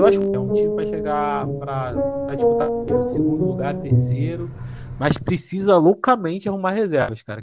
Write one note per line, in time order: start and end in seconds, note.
0.00 0.47 G3
0.47 1.42 G#3
1.42 1.90 C#3
1.95 2.38 C#4
2.38 2.86 A#3
2.88 3.12 B3
3.15 3.39 D#3
3.39 3.87 F#3
3.89 4.37 B2